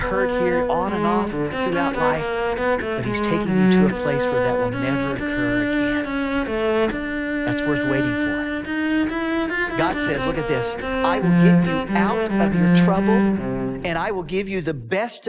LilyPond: \new Staff \with { instrumentName = "cello" } { \time 4/4 \tempo 4 = 139 b2 gis4 d8 c'8 | cis'8 b8 ais4 b8 a8 gis4 | fis4 b2 cis'4 | d'2 cis'4 a4 |
d'1 | dis'4 e'4 f'8 e'8 d'8 c'8 | ais4 c'4 f4 c'8 g8 | a8 g8 f4 g4 c4 | }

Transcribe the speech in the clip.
hurt here on and off throughout life, but He's taking you to a place where that will never occur again. That's worth waiting for. God says, look at this. I will get you out of your trouble and I will give you the best